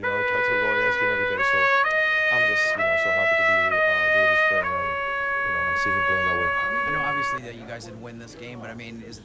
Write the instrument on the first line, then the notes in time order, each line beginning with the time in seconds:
trumpet
0.03 B4
1.38 C#5
1.84 D#5
2.77 E5
3.70 D#5
4.63 C#5